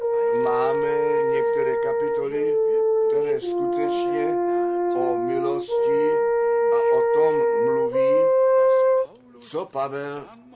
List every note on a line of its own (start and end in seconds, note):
0.00 2.26 A#4
2.30 3.41 A4
3.41 5.68 F4
5.68 7.91 A#4
7.91 9.05 C5